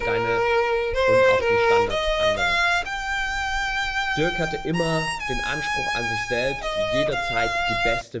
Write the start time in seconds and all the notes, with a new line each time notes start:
0.00 A#4
0.94 C5
1.40 A#4
1.90 D#5
2.36 F5
2.85 G5
4.73 A#5
5.19 G#5
6.61 D#5
7.11 F5